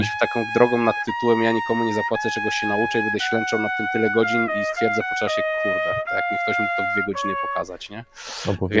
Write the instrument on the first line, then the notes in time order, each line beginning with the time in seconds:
trumpet
0.00 G#5
1.07 A#5
2.13 G#5
3.18 F#5
4.22 F5
4.47 D#5
4.76 F5
5.00 F#5
5.26 D#5
6.06 F5
7.13 C#5